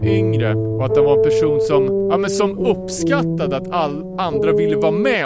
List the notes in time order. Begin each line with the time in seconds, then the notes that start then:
0.00 A2
0.88 A3
1.69 G3
2.59 F#3
2.98 E3
3.41 F#3
4.31 G#3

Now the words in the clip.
yngre och att han var en person som, ja men som uppskattade att all andra ville vara med